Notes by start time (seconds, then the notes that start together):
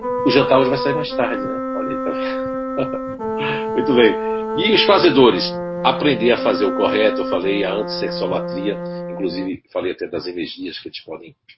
0.00 B3
1.08 C4
3.18 A3
5.29 F3
6.34 C4
7.41 F3